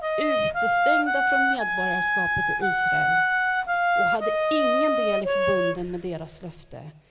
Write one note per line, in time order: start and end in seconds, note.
0.00 0.52 D#5
0.53 1.04 F5
1.04 1.57 F#5
1.57 2.61 G#5
2.61 3.65 F#5
3.65 4.18 F5
4.18 5.23 D#5
5.24 5.76 C#5